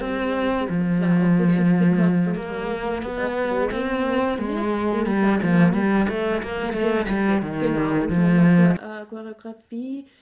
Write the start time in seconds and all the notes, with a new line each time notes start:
0.00 C4
0.69 F3
2.35 A#3
3.02 B3
3.71 C4
4.38 G#3
5.05 G3
5.42 F3
5.72 G3
6.08 A3
6.42 A#3
6.73 A3
7.08 G3
7.41 D#3
8.09 F3